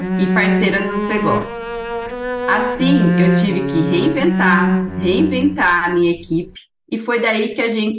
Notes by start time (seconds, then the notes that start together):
0.00 F#3
0.74 G#3
1.42 A#3
2.09 B3
2.79 F3
3.48 C#3
4.18 F#3
4.87 F#2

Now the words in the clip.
e parceira dos negócios. Assim, eu tive que reinventar, reinventar a minha equipe, e foi daí que a gente